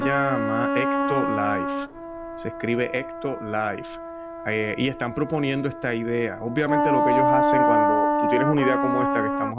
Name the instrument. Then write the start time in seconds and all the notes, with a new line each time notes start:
trombone
0.00 C#4
1.88 E4
6.66 D4
8.58 C#4